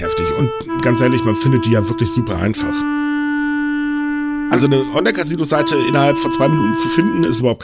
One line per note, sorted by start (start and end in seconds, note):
0.02 0.65 A4
0.65 2.54 E4
2.54 5.53 D4
5.53 7.41 E4